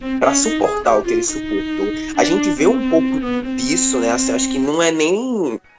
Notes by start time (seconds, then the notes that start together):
0.01 C4
0.22 C#4
0.43 D#4
0.63 G#4
0.85 G4
1.04 F4
1.28 D#4
2.15 D4
2.56 C4
3.21 B3
3.43 C4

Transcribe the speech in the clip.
para suportar o que ele suportou, a gente vê um pouco disso, né? Assim, acho que não é nem.